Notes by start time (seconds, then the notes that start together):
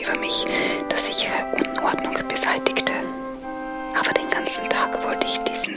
0.00 B3 E4 G4 D5
0.57 D4
1.11 C4 E5
2.22 C5
3.40 D#4 C5 G5
4.53 A3 C4 F5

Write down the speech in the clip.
über mich, dass ich ihre Unordnung beseitigte. Aber den ganzen Tag wollte ich diesen